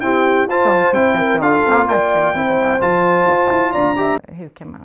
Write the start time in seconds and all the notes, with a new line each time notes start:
0.00 C4 E4 G4 G5
0.47 F4 C5 A5
0.93 C4 E4 G5
1.18 A#4
1.40 D4 F4 A4 F5
1.66 C4
1.87 A#3 D5 G5
2.34 C4 E4 C5
2.80 F3 F4 A5
3.25 F4
3.50 E4
3.71 D4 D5 A#5
3.96 G4 E5